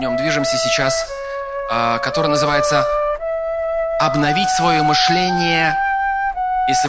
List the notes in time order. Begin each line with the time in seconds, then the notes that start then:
0.00 E5
1.07 C#5
2.11 D5
3.18 E5
4.22 F#5
5.27 G5
6.34 F#5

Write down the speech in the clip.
нем движемся сейчас, который называется «Обновить свое мышление», если